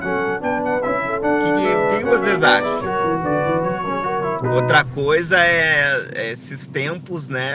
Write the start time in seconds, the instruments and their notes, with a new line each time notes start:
0.00 tuba F#3, trombone C#4, horn A4, trumpet F#5
0.40 tuba B3, trombone D4, horn B4, trumpet G5
0.64 trumpet F#5
0.82 tuba C#4, trombone E4, trumpet E5
1.05 horn A4
1.21 trombone D4, tuba D4, trumpet F#5
1.62 tuba G#3, horn B4, trumpet E5
2.02 tuba A#3, trombone C#4, horn F#4, trumpet F#5
2.21 trumpet E5
2.42 tuba B3, trombone D4, trumpet D5
2.61 trombone E4, horn G#4
2.79 tuba F#3, trombone F#4, horn A#4, trumpet C#5
3.04 tuba E3
3.21 tuba D3, horn B4, trumpet D5
3.45 tuba E3
3.62 tuba F#3, trumpet C#5
3.83 trombone C#4, horn A#4
3.91 horn G#4
4.03 trombone F#4, horn A#4
4.23 trombone E4
4.41 tuba B2, trombone D#4, horn F#4, trumpet B4